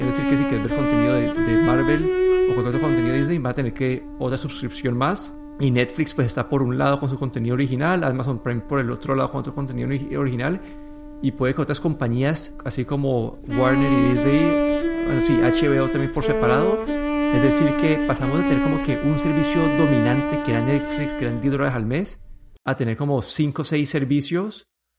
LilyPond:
\new Staff \with { instrumentName = "viola" } { \time 4/4 \tempo 4 = 89 cis'4 d'4 e'4 fis'4 | e'4 d'2.~ | d'1~ | d'1~ |
d'1 | cis'4 d'4 e'2 | a4 d'2 cis'4 | d'1 | }